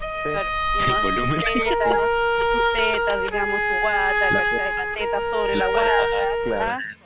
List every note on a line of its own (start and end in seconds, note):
0.00 1.65 D#5
1.65 3.30 A#4
3.30 4.97 G#4
4.99 6.66 A#4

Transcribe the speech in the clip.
Sí. Claro, El volumen. Sus tetas, sus tetas, digamos, su guata, La- ¿cachai? La teta sobre La la, guata. claro. ¿ah?